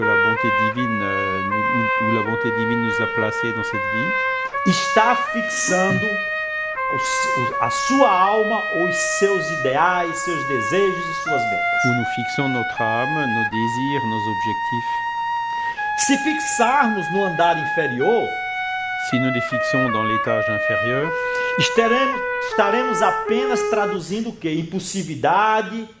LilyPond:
\new Staff \with { instrumentName = "trumpet" } { \time 4/4 \tempo 4 = 80 ais'8 c''8 cis''4 c''4 ais'4~ | ais'4 c''4 cis''4 dis''4~ | dis''4 c''4 cis''4 dis''4~ | dis''4 cis''2 f''4 |
fis''4 gis''4 ais''2~ | ais''4 gis''2. | fis''4. e''8 dis''8 cis''8 dis''4 | b'4 cis''8 b'8 a'4 gis'4 | }